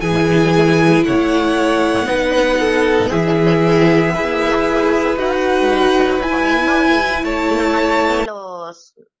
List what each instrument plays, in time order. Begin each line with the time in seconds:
0.00 cello E3, viola E4, violin G#4 G#5
1.04 cello A3, violin C#5 F#5
2.05 cello B3, viola D#4, violin B4
2.59 violin A4
3.10 cello E3, viola E4, violin G#4 E5
4.13 cello E4, viola G#4, violin B4
5.17 cello D#4, viola F#4, violin F#5
6.20 cello E4, viola E4, violin G#5
7.23 cello A3, violin C#5 A5